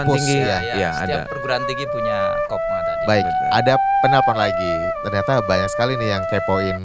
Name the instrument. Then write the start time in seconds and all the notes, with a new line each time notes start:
flute
0.00 F#5
1.25 C#5
1.85 D5
2.48 E5
3.10 F#5
3.71 G5
4.32 E5
4.93 D5
6.15 E5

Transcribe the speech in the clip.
kampus, tinggi ya. ya, ya, setiap ada. perguruan tinggi punya kopma tadi. Baik, Betul. ada penelpon lagi. Ternyata banyak sekali nih yang kepoin